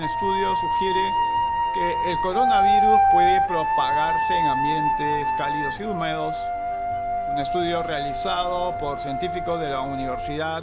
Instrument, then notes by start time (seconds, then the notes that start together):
flute
0.00 A#5
2.31 G5
3.47 A5
5.76 F5